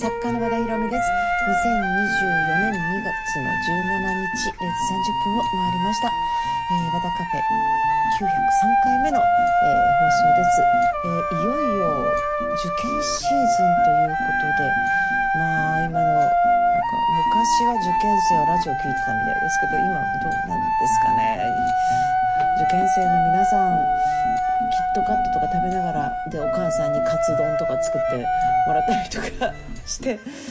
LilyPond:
\new Staff \with { instrumentName = "flute" } { \time 4/4 \tempo 4 = 66 ais'4 f''4 g''4 a''4~ | a''4 ais''2. | a''4 g''4 f''2 | d''2~ d''8 f''4 g''8~ |
g''4. f''4 ais''4 a''8~ | a''8 g''2 a''4 fis''8~ | fis''1~ | fis''4 e''2 fis''4 | }